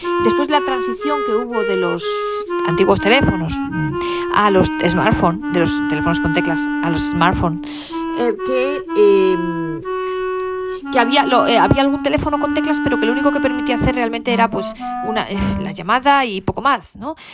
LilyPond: \new Staff \with { instrumentName = "clarinet" } { \time 4/4 \tempo 4 = 122 f'4 fis'4 gis'4 ais'4 | gis'4 f'4 dis'4 cis'8 dis'8 | f'4 dis'2 d'4~ | d'1 |
e'4 fis'4 e'2 | fis'2 cis'2~ | cis'4 d'2.~ | d'4 g8 a8 b4 g4 | }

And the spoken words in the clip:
después de la transición que hubo de los antiguos teléfonos mm, a los smartphones, de los teléfonos con teclas a los smartphones, eh, que, eh, que había, lo, eh, había algún teléfono con teclas, pero que lo único que permitía hacer realmente era pues una, eh, la llamada y poco más, ¿no?